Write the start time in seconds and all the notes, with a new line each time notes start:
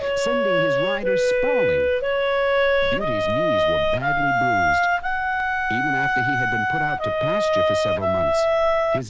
0.00 C#5
1.01 B4
2.01 C#5
2.99 D#5
4.00 F5
5.01 F#5
6.98 D#5
7.99 E5